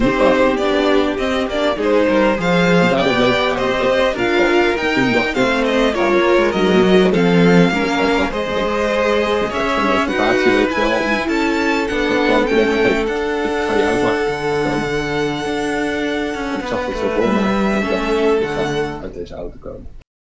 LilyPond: <<
  \new Staff \with { instrumentName = "violin" } { \time 4/4 \tempo 4 = 101 c''4 d''4 dis''8 d''8 c''4 | f''4 g''4 dis''4 f''4 | g''4 f''8 dis''8 cis''4 dis''4 | f''2 dis''2 |
e''4 fis''4 gis''4 a''4 | fis''4 g''4 fis''2~ | fis''1~ | fis''4 e''2 fis''4 | }
  \new Staff \with { instrumentName = "violin" } { \time 4/4 g'2. gis'8 ais'8 | c''4 d''4 c''4 ais'4~ | ais'4 c''4 ais'2 | a'4 ais'4 c''2 |
cis''4 b'2 a'4~ | a'1~ | a'1 | b'2 a'2 | }
  \new Staff \with { instrumentName = "viola" } { \time 4/4 dis'4 d'4 c'8 d'8 dis'4 | gis'4 g'2 f'4 | dis'4 c'4 f'4 fis'4 | c'4 cis'4 gis'2~ |
gis'4 fis'4 e'2 | d'4 cis'4 d'2~ | d'1~ | d'2 cis'4 a4 | }
  \new Staff \with { instrumentName = "cello" } { \time 4/4 c'4 b4 c'8 ais8 gis8 g8 | f4 b4 c'4 d'4 | dis'4 a4 ais8. gis16 fis4 | f4 ais4 gis2 |
cis'4 dis'4 e'4 cis'4 | b4 a4 d'2 | d2 d'4. cis'8 | b8 a8 g4 a4 d4 | }
>>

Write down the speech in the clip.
moet behalen in het leven. En daardoor bleef ik eigenlijk ook echt super kalm. En toen dacht ik aan het vriendinnetje wat ik toen de tijd had. Ik denk, is misschien wat extra motivatie, weet je wel, om ook gewoon te denken van, hé, hey, ik ga die auto uitkomen. En ik zag dat zo voor me en ik dacht, ik ga uit deze auto komen.